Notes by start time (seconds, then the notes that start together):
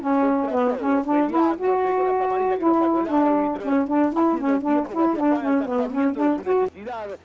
0.00 C#4
0.51 B3
0.79 C#4
1.04 D4
1.30 E4
1.57 F#4
2.58 E4
3.07 D4
3.62 C#4
3.87 D4
4.12 E4
4.38 C#4
4.61 D4
4.91 E4
5.16 D4
5.40 C#4
5.65 B3
5.90 C#4
6.14 D4
6.44 F#4